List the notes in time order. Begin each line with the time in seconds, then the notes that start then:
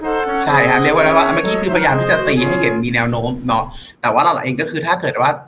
0.00 D#4 A4 C5 F#5
0.26 C#4 C#5
0.46 C4 G#4 D#5 G#5
0.71 F#5
0.94 C#4 C#5 E5
1.40 F#3 A4 D#5
1.66 D#4 C5 E5
1.75 A#4 F#5
1.88 G#3 G#4 C5 D#5
2.15 F#4
2.35 C#3 F4 G#4 C#5